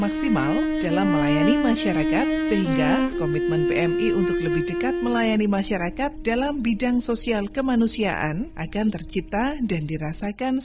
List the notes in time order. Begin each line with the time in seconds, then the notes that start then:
0.00 D#4
0.88 D4
1.76 D#4
2.64 C4
3.12 F4
5.36 D#4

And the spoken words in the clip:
maksimal dalam melayani masyarakat, sehingga komitmen PMI untuk lebih dekat melayani masyarakat dalam bidang sosial kemanusiaan akan tercipta dan dirasakan